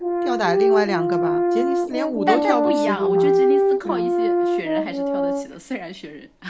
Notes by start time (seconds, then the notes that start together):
0.00 F4
0.43 G4
0.85 F4
1.91 D#4
2.14 D4
2.96 G4
3.83 F4
4.64 D#4
4.85 C#4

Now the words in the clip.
吊打另外两个吧，杰尼斯连舞都但跳但不一样，我觉得杰尼斯靠一些雪人还是跳得起的，虽然雪人